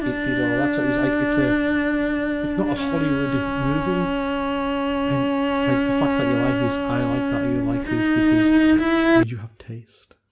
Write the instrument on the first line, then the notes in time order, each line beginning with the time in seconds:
cello
0.00 D4
2.76 C#4
7.85 D#4
8.78 E4